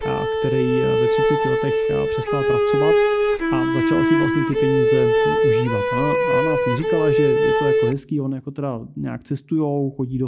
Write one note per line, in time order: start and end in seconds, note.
0.01 2.25 A4
2.25 3.39 G#4
3.40 4.53 E4
4.53 5.65 A4
5.65 6.78 B4
6.82 7.92 A4